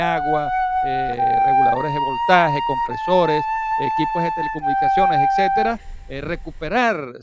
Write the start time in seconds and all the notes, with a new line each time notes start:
0.00 F#5
1.17 G5
1.74 A#5
2.88 A5
4.60 G5